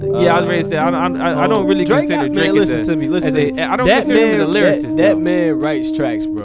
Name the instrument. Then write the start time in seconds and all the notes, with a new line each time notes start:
tuba
0.00 G3
0.79 C4
1.60 D4
2.41 D#4
3.21 C4
4.03 D4
4.82 D#4